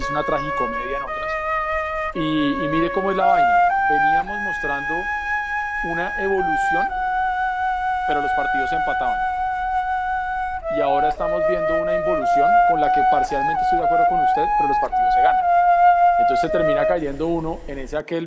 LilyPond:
\new Staff \with { instrumentName = "flute" } { \time 4/4 \tempo 4 = 113 cis''2 dis''2 | cis''2 f''4 g''4 | gis''1 | g''4 fis''2.~ |
fis''1 | e''8 fis''8 dis''2 f''4 | fis''4 gis''8 fis''8 f''8 fis''8 gis''4 | fis''4 f''2 dis''4 | }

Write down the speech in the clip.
es una tragicomedia en otras. Y, mire cómo es la vaina. Veníamos mostrando una evolución, pero los partidos se empataban. Y ahora estamos viendo una involución con la que parcialmente estoy de acuerdo con usted, pero los partidos se ganan. Entonces se termina cayendo uno en ese aquel